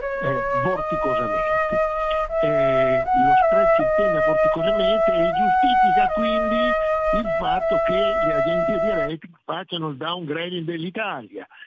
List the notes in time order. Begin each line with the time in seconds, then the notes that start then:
0.00 C#5
0.75 D#5
2.28 E5
3.05 F#5
3.42 E5
3.79 D#5
4.56 E5
5.32 F#5
6.08 D#5
7.23 E5
7.42 F#5
7.59 E5